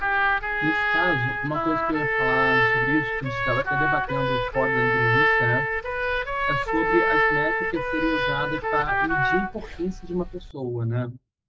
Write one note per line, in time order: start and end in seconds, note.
0.00 0.41 G4
0.41 1.49 G#4
1.53 1.93 E4
1.93 3.22 A4
3.24 3.65 C#5
3.65 4.07 F#4
4.07 4.50 B4
4.53 5.82 A4
5.84 6.25 B4
6.25 6.66 C#5
6.66 7.74 A4
7.75 8.61 B4
8.62 8.84 A4
8.86 9.08 G4
9.08 9.51 F#4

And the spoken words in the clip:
Nesse caso, uma coisa que eu ia falar sobre isso, que a gente estava até debatendo fora da entrevista, né? É sobre as métricas serem usadas para medir a importância de uma pessoa, né?